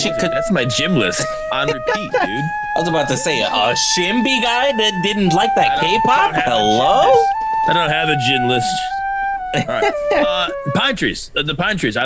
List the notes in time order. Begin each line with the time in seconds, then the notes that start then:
0.00 E5
0.55 D#5
2.09 G#5
3.12 A5
5.25 G5
5.77 A5
6.30 F#5
6.81 G5
7.33 A5
7.85 F#5
8.89 G5
9.37 F#5
9.65 E5
9.92 D5
10.46 C#5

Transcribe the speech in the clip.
she could- That's my gym list on repeat, dude. I was about to say a Shimby guy that didn't like that K-pop. I don't have a Hello. I don't have a gin list. All right. Uh, pine trees. Uh, the pine trees. I